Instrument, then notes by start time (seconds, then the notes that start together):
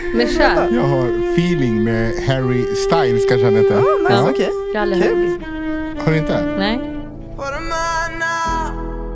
viola
0.00 F4
2.37 G4
4.79 F4
5.41 D#4
5.95 D4